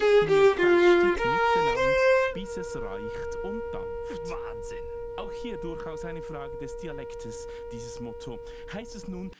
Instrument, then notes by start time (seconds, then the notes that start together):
violin
0.00 G#4
0.28 G4
0.57 F4
1.18 A#4
1.75 C5
2.33 A#4